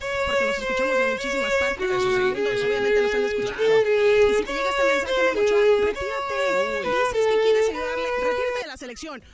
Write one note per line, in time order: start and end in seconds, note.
0.01 0.60 C#5
0.60 1.18 C5
1.18 1.77 C#5
1.78 2.34 F#4
2.34 3.53 G#4
3.57 3.84 A4
3.84 4.43 G#4
4.46 5.05 C#5
5.06 5.34 C5
5.34 5.93 G#4
5.94 6.83 C#5
6.83 7.12 B4
7.12 7.72 A4
7.73 8.62 B4